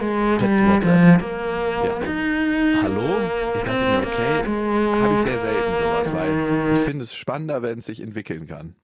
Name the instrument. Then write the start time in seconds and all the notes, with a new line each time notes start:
cello
0.00 G#3
0.40 G3
0.83 F3
1.19 A#3
2.05 D#4
2.85 A#3
3.67 C4
4.02 A#3
4.46 G#3
5.28 A#3
6.05 D#3